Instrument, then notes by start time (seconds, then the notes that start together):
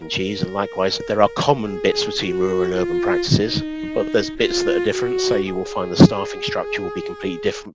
viola
0.00 A#4
1.64 G#4
2.20 F#4
2.73 F4
3.28 D#4
4.38 F4
4.89 F#4
5.46 G#4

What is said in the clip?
and cheese. And likewise, there are common bits between rural and urban practices, but there's bits that are different. So you will find the staffing structure will be completely different